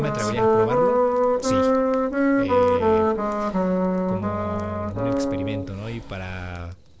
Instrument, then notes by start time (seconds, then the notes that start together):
bassoon
0.00 G#3
0.34 A3
0.67 B3
1.42 C4
2.10 C#4
2.47 B3
2.79 A3
3.16 G#3
3.52 F#3
4.20 G#3
4.94 C#3